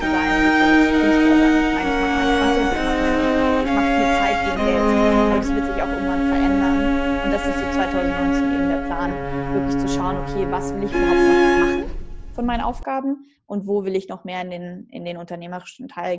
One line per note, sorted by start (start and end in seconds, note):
0.00 1.80 D#4
0.00 1.82 D#4
0.00 2.73 A#4
0.00 0.91 G5
0.93 3.65 F#5
1.80 2.71 A#3
1.80 2.73 C#4
2.73 3.67 C4
2.73 3.63 D#4
2.73 11.82 G#4
3.63 4.54 C#4
3.63 4.58 C#4
3.63 4.56 F5
4.56 5.42 G#3
4.56 5.43 C4
4.56 5.46 D#5
5.42 9.06 C#4
5.42 10.89 C#4
5.42 10.91 F5
9.10 10.92 C#3
10.91 11.83 C#4
10.91 11.82 F4
10.91 11.82 G#5